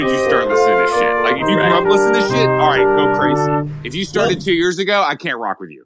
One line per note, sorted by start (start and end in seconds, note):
0.00 0.23 C4
0.00 0.46 G4
0.00 0.92 C5
0.00 0.45 D#5
0.25 0.48 A#3
0.48 0.94 A3
0.48 1.38 F4
0.48 0.91 F5
0.91 1.38 A#3
0.91 1.15 A#4
0.91 1.37 D5
1.16 1.39 A4
1.38 1.61 D#3
1.38 1.83 D#4
1.38 3.20 G4
1.38 1.84 C5
1.62 1.83 F3
1.83 2.28 G3
1.83 2.28 D4
1.83 2.29 A#4
2.28 2.74 C3
2.28 2.75 D#4
2.28 2.74 C5
2.74 3.20 G3
2.74 3.66 D4
2.74 3.20 A#4
3.20 3.66 D3
3.20 3.66 F#4
3.20 3.66 A4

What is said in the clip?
did you start listening to this shit? Like, if you grew up listening to shit, all right, go crazy. If you started Well- two years ago, I can't rock with you.